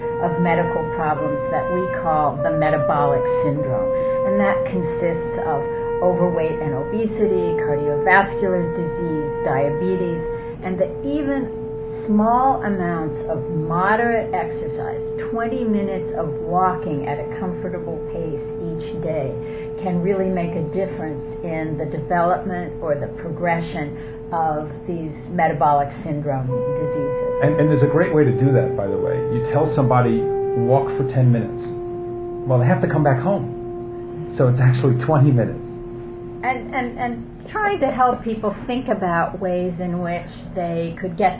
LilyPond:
\new Staff \with { instrumentName = "horn" } { \time 4/4 \tempo 4 = 51 ais'4 c''4 d''8 b'8 c''4 | ais'2 a'4 ais'4~ | ais'4 a'2.~ | a'1~ |
a'1~ | a'2~ a'8 b'4. | g'8 a'4 g'4 f'4.~ | f'1 | }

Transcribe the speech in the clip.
of medical problems that we call the metabolic syndrome. And that consists of overweight and obesity, cardiovascular disease, diabetes, and that even small amounts of moderate exercise, 20 minutes of walking at a comfortable pace each day, can really make a difference in the development or the progression of these metabolic syndrome diseases. And, and, there's a great way to do that, by the way. You tell somebody, walk for 10 minutes. Well, they have to come back home. So it's actually 20 minutes. And, and, and trying to help people think about ways in which they could get